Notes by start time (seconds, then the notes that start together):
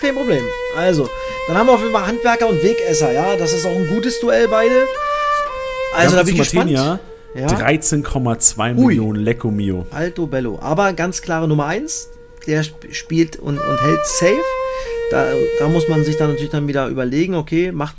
0.01 B4
1.06 C5
2.08 A#4
4.43 C5
4.95 D5
5.48 C5
6.22 A#4
13.55 D5
14.09 C5
14.84 A#4